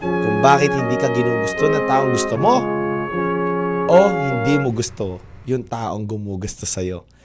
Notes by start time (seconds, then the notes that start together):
0.00 F3 C#4 G#4 G#5
0.77 F#3 A#4 D#5
1.54 G#3 C4 G#4
1.90 F#4
2.33 C#3 G#3 F4 C#5
3.10 F3 C#4 G#4
3.91 F#3 F5
4.28 A#4